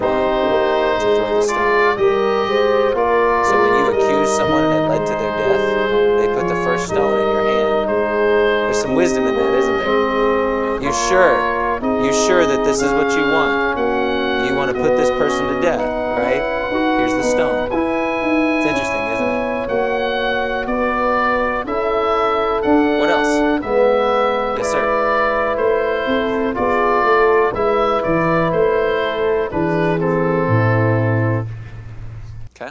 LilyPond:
<<
  \new Staff \with { instrumentName = "oboe" } { \time 4/4 \tempo 4 = 61 c''4. d''8 dis''4 d''4 | dis''4 c''4. cis''8 dis''4 | c''4 dis''2 cis''4 | dis''4 f''4 fis''4 dis''4 |
fis''2 gis''2 | fis''4 d''4 e''4 fis''4 | e''4 d''4 c''4 d''4 | e''8 d''8 c''4 b'8 a'4. | }
  \new Staff \with { instrumentName = "horn" } { \time 4/4 g'4 gis'4 ais'8 c''8 ais'4~ | ais'4 gis'2 ais'4 | gis'4 g'4 gis'4 ais'4 | gis'2 fis'2 |
b'2. cis''4~ | cis''4 b'4 a'2 | b'2~ b'8 a'8 gis'8 a'8 | b'4. a'8 gis'4 e'4 | }
  \new Staff \with { instrumentName = "trombone" } { \time 4/4 dis'4. f'8 g'4 f'4 | dis'2 f'4 dis'4~ | dis'4. cis'8 c'4 f'4 | dis'4 cis'2 b8 cis'8 |
dis'8 e'8 fis'8 dis'8 e'2 | fis'2 e'4 d'4 | b4 e'2 f'4 | e'2 d'8 c'4. | }
  \new Staff \with { instrumentName = "tuba" } { \time 4/4 c'8 ais8 gis4 g8 gis8 ais8 gis8 | g8 dis8 gis8 g8 gis8 f8 g4 | gis4 c'8 ais8 gis4 ais4 | c'4 cis'4 ais4 b4~ |
b8 cis'8 dis'8 b8 e'8 dis'8 cis'8 b8 | ais4 b4 cis'4 d'4 | gis2 a8 c'8 b8 a8 | gis8 e8 a4 e4 a,4 | }
>>